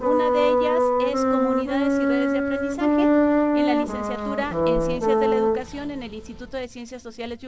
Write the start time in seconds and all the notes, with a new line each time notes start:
0.00 B3
1.11 C4
1.65 C#4
2.79 D4
3.86 G#3
4.50 E3
5.00 A3